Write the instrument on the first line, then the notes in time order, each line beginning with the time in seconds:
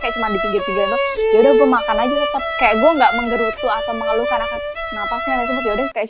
violin
0.00 E5
0.58 C#5
1.16 A4
1.77 D5
2.38 E5
2.96 F5
3.25 E5
3.57 D5
4.75 E5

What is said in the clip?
kayak cuma di pinggir-pinggiran doang. Ya udah gue makan aja tetap kayak gue nggak menggerutu atau mengeluhkan akan kenapa sih ada semut? Ya udah kayak